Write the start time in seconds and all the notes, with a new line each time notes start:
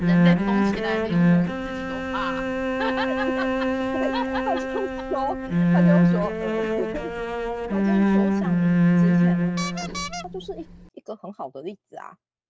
0.00 F3
0.37 G3
0.75 A3
1.09 F3
1.47 C4
5.49 F3
6.22 A3
6.96 A#3
7.69 G3
8.42 F3